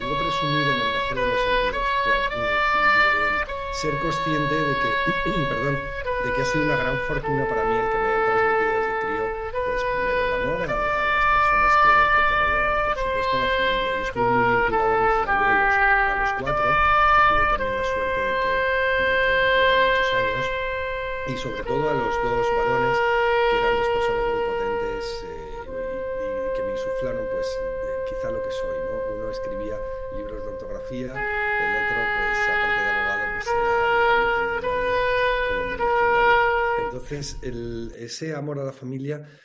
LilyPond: \new Staff \with { instrumentName = "oboe" } { \time 4/4 \tempo 4 = 52 cis''4 b'8 cis''8 d''4 cis''4~ | cis''4~ cis''16 b'4 a'4.~ a'16~ | a'16 b'4 d''2 c''8.~ | c''16 ais'8 a'8 g'4 d''4 c''8.~ |
c''2~ c''8. ais'4~ ais'16~ | ais'2~ ais'16 c''4.~ c''16~ | c''2. gis'4~ | gis'4 ais'4 b'4 ais'4 | }